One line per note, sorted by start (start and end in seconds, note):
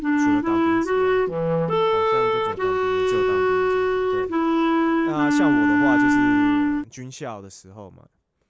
0.00 0.42 D4
0.42 0.85 E4
0.85 1.27 F#4
1.27 1.68 E3
1.68 2.54 A4
2.57 4.28 F#4
4.28 5.14 E4
5.14 6.84 D4